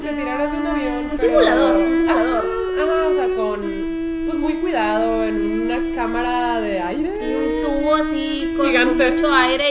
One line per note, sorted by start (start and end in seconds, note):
0.02 1.21 D4
1.21 2.39 E4
2.39 3.59 F#4
3.62 7.20 E4
7.20 8.39 D#4
8.39 9.59 E4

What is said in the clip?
te tiraras de un avión. Un simulador, un simulador. Ajá, o sea, con pues muy cuidado en una cámara de aire. Sí, un tubo así con, mucho aire